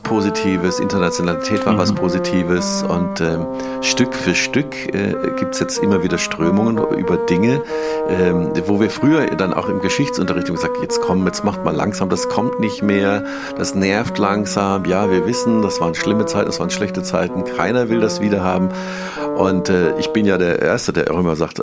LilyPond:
\new Staff \with { instrumentName = "bassoon" } { \time 4/4 \tempo 4 = 94 a4 b4 c'4 f4 | g4 c2. | c'4 ais8 gis8 g8 dis8 ais4 | dis2 dis'4 b4 |
cis'8 b8 ais8 gis8 fis4 b4 | cis'4 cis4 fis4 gis8 ais8 | b4 e4 fis4 b,4 | f4 fis4 d4 dis4 | }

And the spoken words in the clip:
Positives, Internationalität war mhm. was Positives und ähm, Stück für Stück äh, gibt jetzt immer wieder Strömungen über Dinge, ähm, wo wir früher dann auch im Geschichtsunterricht gesagt, jetzt komm, jetzt macht mal langsam, das kommt nicht mehr, das nervt langsam, ja, wir wissen, das waren schlimme Zeiten, das waren schlechte Zeiten, keiner will das wieder haben und äh, ich bin ja der Erste, der auch immer sagt,